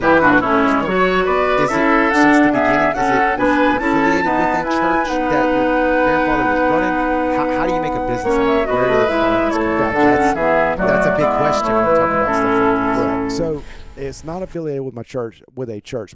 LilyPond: <<
  \new Staff \with { instrumentName = "flute" } { \time 4/4 \tempo 4 = 142 b'4 cis''2 d''4 | e''4 fis''4 e''4 fis''4 | gis''4 a''2 gis''4 | fis''1~ |
fis''1 | e''8 dis''4 e''4 cis''4 fis''8~ | fis''8 e''4 d''2 cis''8 | b'4 a'2. | }
  \new Staff \with { instrumentName = "oboe" } { \time 4/4 g'8 fis'8 e'4 cis''4 b'4 | a'2 gis'4 a'4 | b'4 a'4 b'2~ | b'1~ |
b'2.~ b'8 cis''8~ | cis''8 b'2 a'4.~ | a'8 gis'4 fis'4 e'4.~ | e'1 | }
  \new Staff \with { instrumentName = "clarinet" } { \time 4/4 e'8 d'8 cis'4 fis'2 | e'4 d'4 b4 cis'4 | d'4 e'4 b4 e'4 | dis'1~ |
dis'2.~ dis'8 cis'8~ | cis'8 fis'4 e'2 d'8 | cis'8 b4 a4 b4 a8~ | a8 gis8 cis'2. | }
  \new Staff \with { instrumentName = "bassoon" } { \time 4/4 e4 a8 gis8 fis4 b4 | cis'4 d'2 cis'4 | b4 cis'4 dis'4 e'4 | b1~ |
b2.~ b8 ais8~ | ais8 b8 a8 gis4 a4 d8~ | d8 e4 fis4 gis4 a8 | e4 a,2. | }
>>